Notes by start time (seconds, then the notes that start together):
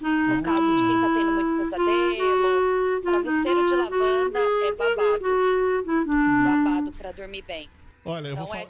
0.00 D#4
0.43 E4
1.74 F4
2.15 F#4
3.02 F4
3.23 D#4
3.44 F4
3.88 F#4
4.30 G#4
4.78 A#4
4.96 G#4
5.20 F#4
5.84 E4
6.05 D4